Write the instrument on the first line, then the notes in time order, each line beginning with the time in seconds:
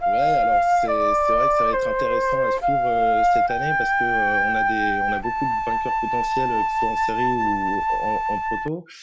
flute
0.00 F5
0.87 D5
1.72 C5
2.60 F5
3.47 G5
5.22 A5